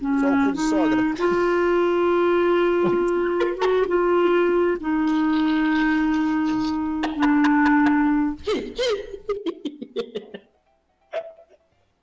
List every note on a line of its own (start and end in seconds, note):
0.00 0.53 C#4
0.53 1.13 D#4
1.18 3.56 F4
3.56 3.86 F#4
3.87 4.77 F4
4.79 7.15 D#4
7.15 8.35 D4